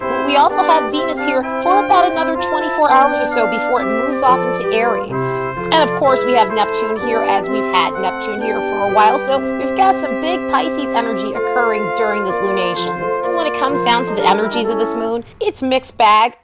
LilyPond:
<<
  \new Staff \with { instrumentName = "trumpet" } { \time 4/4 \tempo 4 = 127 c''4 d''4 e''8 f''8 g''4~ | g''4 a''4 g''4 f''4 | e''8. d''2 c''4~ c''16~ | c''16 d''8 e''4 c''4 d''4 e''16~ |
e''8. fis''4 g''2 e''16~ | e''1 | f''2 d''4 c''4 | d''4 c''4 ais'4 a'4 | }
  \new Staff \with { instrumentName = "horn" } { \time 4/4 g'2. c''4~ | c''2 d''2 | c''4.~ c''16 b'4 g'4 a'16~ | a'8. b'4 a'4 g'4~ g'16~ |
g'8. a'4 g'4 b'4 c''16~ | c''1~ | c''2~ c''8 ais'8 a'8 c''8~ | c''8 ais'4 a'4 g'16 f'16 e'4 | }
  \new Staff \with { instrumentName = "trombone" } { \time 4/4 e'4 d'4 c'8 d'8 e'8 f'8 | g'8 e'8 f'8 e'8 d'2 | g'4 a'8. g'8 f'8 e'4 f'16~ | f'8. e'2 d'4 c'16~ |
c'4.~ c'16 d'4 g'4~ g'16~ | g'1 | f'1~ | f'4.~ f'16 dis'16 d'8 e'16 d'16 cis'4 | }
  \new Staff \with { instrumentName = "tuba" } { \time 4/4 c'4 b4 c'4. d'8 | e'8 c'8 f'4 b2 | c'4 f8. g4 c4 f16~ | f8. gis4 a4 b4 c'16~ |
c'8. a4 b4 g4 c'16~ | c'1 | a2 ais4 f8 a8 | ais4 f4 g4 a4 | }
>>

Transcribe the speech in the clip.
We also have Venus here for about another 24 hours or so before it moves off into Aries. And of course, we have Neptune here as we've had Neptune here for a while. So we've got some big Pisces energy occurring during this lunation. And when it comes down to the energies of this moon, it's mixed bag.